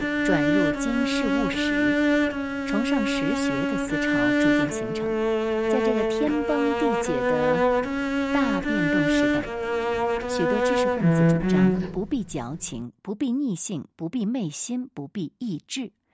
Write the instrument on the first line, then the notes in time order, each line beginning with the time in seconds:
cello
0.00 D4
0.74 C#4
1.54 D4
2.31 C#4
3.89 D4
4.69 A3
6.29 A#3
7.04 B3
7.83 C#4
8.63 D4
9.44 A#3
10.21 B3
11.01 E3
11.42 F#3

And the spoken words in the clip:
转入经世务实、崇尚实学的思潮逐渐形成。在这个天崩地解的大变动时代。许多知识分子主张不必矫情，不必逆性，不必昧心，不必意志，